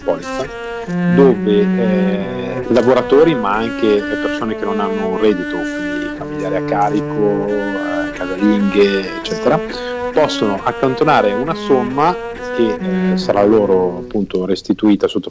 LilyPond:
\new Staff \with { instrumentName = "cello" } { \time 4/4 \tempo 4 = 136 cis'8 c'8 ais4 f4 fis4~ | fis4 b,4 b2 | cis'4 d'4 a2 | d'2 d2~ |
d4 d'4. cis'8 b8 cis'8 | d'8 e'8 a4 b4 cis'4 | ais4 b4 gis4 ais4 | b4 fis4 b,2 | }